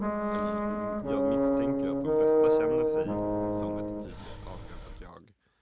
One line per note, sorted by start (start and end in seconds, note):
0.00 1.02 G#3
1.02 2.03 C#3
2.03 3.04 D#3
3.04 4.06 G#2